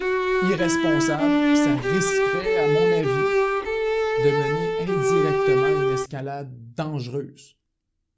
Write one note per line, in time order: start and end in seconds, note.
0.00 0.58 F#4
0.58 1.18 E4
1.18 1.79 D4
1.82 2.42 G4
2.44 3.02 A4
3.02 3.63 G4
3.64 4.86 A4
4.86 6.06 G4